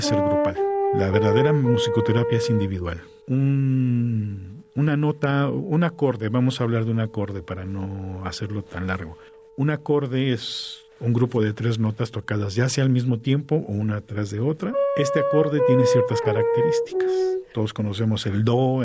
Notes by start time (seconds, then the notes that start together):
0.02 D4
0.55 G4
1.11 A4
1.64 A#4
2.72 A4
14.70 C#5
15.56 B4
16.09 A#4
16.23 G#4
16.35 A#4
16.91 F#4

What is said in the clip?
ser grupal. La verdadera musicoterapia es individual. Un, una nota, un acorde, vamos a hablar de un acorde para no hacerlo tan largo. Un acorde es un grupo de tres notas tocadas ya sea al mismo tiempo o una tras de otra. Este acorde tiene ciertas características. Todos conocemos el do,